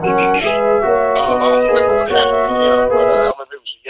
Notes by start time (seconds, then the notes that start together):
0.00 F#3 C#4 A#4 F#5
0.39 G#3 G#4 B4 E5
0.81 A#3 F#4 C#5
1.26 B3 B4 D#5
1.67 A#3 G#4
1.87 G#3 E5
2.07 A#3 F#4 C#5 F#5
2.29 E5
2.47 B3 B4 D#5
2.89 A#3 G#4 E5
3.13 G#3